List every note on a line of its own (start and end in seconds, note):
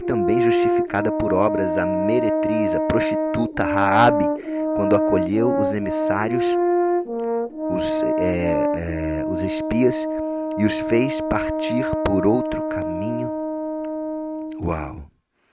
0.00 0.87 F4
0.87 3.52 D#4
3.53 4.41 D4
4.42 5.30 D#4
5.30 5.74 C#4
5.74 6.18 D#4
6.20 7.05 F4
7.05 7.49 A#3
7.49 8.37 D#4
8.37 8.82 D4
8.84 15.00 D#4